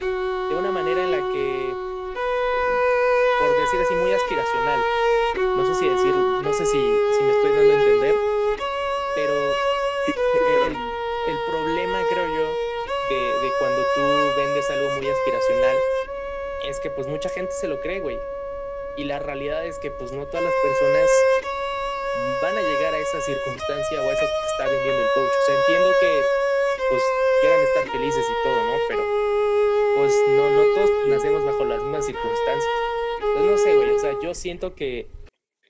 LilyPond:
\new Staff \with { instrumentName = "violin" } { \time 4/4 \tempo 4 = 56 fis'2 b'2 | ais'4 fis'4 gis'2 | cis''4. b'8 ais'2 | cis''2 c''4 cis''4~ |
cis''2. c''4 | cis''2 dis''4 cis''4~ | cis''4 c''4 ais'4 gis'4~ | gis'2 ais'4 gis'4 | }